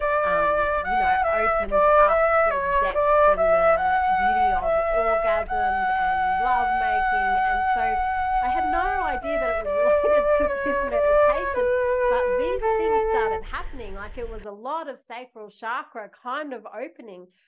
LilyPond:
\new Staff \with { instrumentName = "flute" } { \time 4/4 \tempo 4 = 143 d''2 fis''4 e''4 | d''4 e''4 cis''4 d''4 | e''4 fis''2 e''4~ | e''4 fis''2.~ |
fis''1~ | fis''2 e''4 d''4~ | d''4 cis''4 d''4 cis''8 b'8~ | b'2 a'2 | }